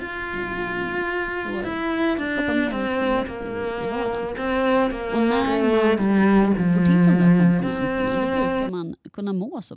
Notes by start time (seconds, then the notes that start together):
0.00 F4
1.63 E4
2.17 D4
2.71 C4
3.26 A#3
4.36 C4
4.90 A#3
5.45 A3
5.98 G3
6.57 F3
7.62 C4